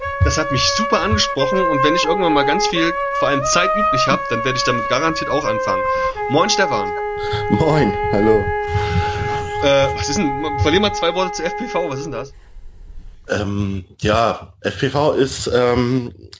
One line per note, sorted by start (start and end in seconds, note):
0.00 1.36 C#5
1.38 2.03 C5
2.03 2.71 G#4
2.74 3.40 C#5
3.40 4.07 D#5
4.07 5.43 C#5
5.44 6.12 C5
6.15 12.28 G#4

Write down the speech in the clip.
das hat mich super angesprochen und wenn ich irgendwann mal ganz viel, vor allem Zeit übrig habe, dann werde ich damit garantiert auch anfangen. Moin Stefan. Moin, hallo. Äh, was ist denn, verlieren wir zwei Worte zu FPV, was ist denn das? Ähm, ja, FPV ist, ähm,